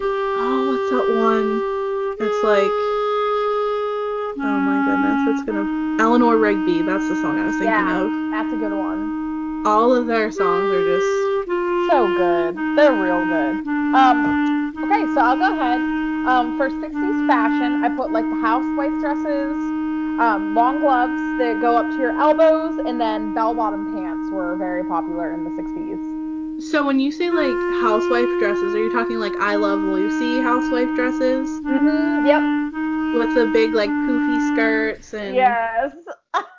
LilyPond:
\new Staff \with { instrumentName = "clarinet" } { \time 4/4 \tempo 4 = 55 g'2 gis'2 | cis'4 dis'2.~ | dis'4. g'4 f'4 dis'8~ | dis'8 d'4 dis'2 d'8~ |
d'8 dis'2.~ dis'8~ | dis'1~ | dis'4 f'2 dis'4~ | dis'4 d'4 dis'4 d'4 | }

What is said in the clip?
Oh, what's that one? It's like, oh my goodness, it's gonna Eleanor Rigby. That's the song I was thinking Yeah. of. That's a good one. All of their songs are just So good. They're real good. Um, okay, so I'll go ahead. Um, for 60s fashion, I put like the housewife dresses, um, long gloves that go up to your elbows, and then bell bottom pants were very popular in the 60s. so when you say like housewife dresses, are you talking like I Love Lucy housewife dresses Mm-hmm. Yep. with the big like poofy skirts and Yes.